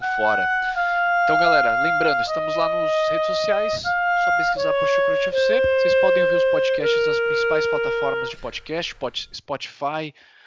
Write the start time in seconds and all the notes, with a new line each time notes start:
0.00 F#5
0.75 F5
2.26 D#5
3.83 F5
4.56 C#5
5.32 C5
6.81 A#4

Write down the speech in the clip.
fora. Então, galera, lembrando, estamos lá nas redes sociais, só pesquisar por Chucrute FC. Vocês podem ouvir os podcasts nas principais plataformas de podcast, Spotify,